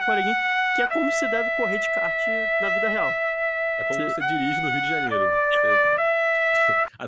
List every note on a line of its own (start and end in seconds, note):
0.00 0.88 F#5
0.90 4.20 E5
4.20 5.09 F#5
5.10 5.97 D5
5.97 6.85 E5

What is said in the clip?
coleguinha, que é como se deve correr de kart na vida real. É como Cê- você dirige no Rio de Janeiro. Você- A